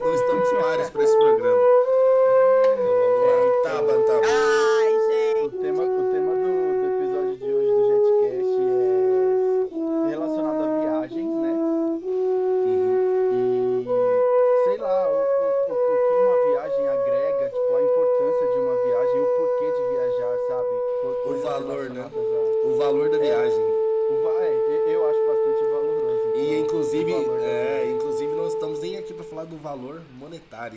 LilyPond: \new Staff \with { instrumentName = "horn" } { \time 4/4 \tempo 4 = 65 b'4 a'8 b'8 c''4 b'4 | a'2 fis'2 | gis'4 fis'4. e'8 dis'4 | e'4 fis'2 b'4 |
cis''4 b'4 cis''4 b'4~ | b'1 | a'1~ | a'1 | }